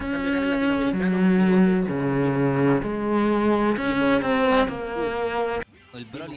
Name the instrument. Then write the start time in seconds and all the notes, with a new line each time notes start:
cello
0.00 C#4
0.92 F#3
1.88 C#3
2.82 G#3
3.77 C#4
4.21 C4
4.67 A#3